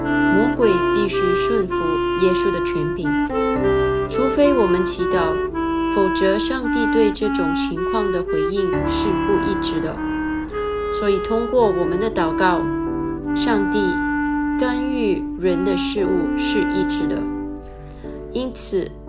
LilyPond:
\new Staff \with { instrumentName = "clarinet" } { \time 4/4 \tempo 4 = 109 d'4 f'4 g'4 f'4~ | f'4. d'8 a'8 g'4 a'8 | f'4 fis'4 e'2 | d'4 cis'4 fis'4 g'8 fis'8 |
e'2 dis'4 gis'4~ | gis'4 fis'4 e'2 | d'1 | cis'4 d'2. | }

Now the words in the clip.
魔鬼必须顺服耶稣的权柄，除非我们祈祷，否则上帝对这种情况的回应是不一致的。所以，通过我们的祷告，上帝干预人的事物是一致的。因此，